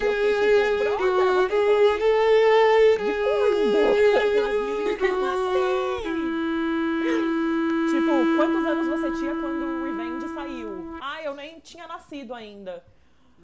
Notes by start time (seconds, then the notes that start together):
0.00 G#4
0.99 F#4
1.50 G#4
2.00 A4
2.98 G#4
4.98 F#4
6.04 E4